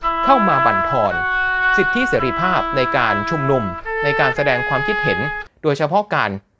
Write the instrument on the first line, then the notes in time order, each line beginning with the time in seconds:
oboe
0.02 E4
1.09 F#4
2.18 E4
3.85 A4
4.35 G#4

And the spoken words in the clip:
เข้ามาบั่นทอนสิทธิเสรีภาพในการชุมนุมในการแสดงความคิดเห็นโดยเฉพาะการ